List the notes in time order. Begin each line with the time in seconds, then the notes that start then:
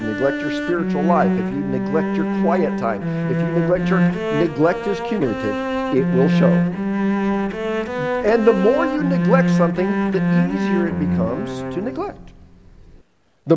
0.00 D4
0.76 F#3
1.50 G3
3.00 E3
3.76 F3
4.13 A3
4.46 A#3
5.25 C4
5.96 F3
6.75 G3
7.52 A3
7.86 B3
8.28 C4
8.99 F3
9.75 G3
10.14 F3
10.49 G3
10.90 F2
11.25 C3